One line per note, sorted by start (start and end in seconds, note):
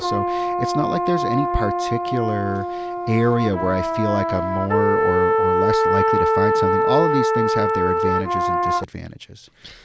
0.00 3.52 F4
3.52 4.70 E4
4.70 8.22 A4
8.24 8.82 F4